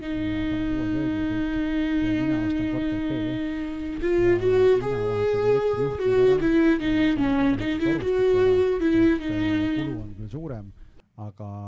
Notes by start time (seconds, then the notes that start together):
0.00 D#4
4.01 F4
4.40 F#4
4.81 G#4
5.99 F#4
6.40 E4
6.80 D#4
7.16 C#4
7.59 D#4
7.79 E4
8.00 F#4
8.80 E4
9.19 D#4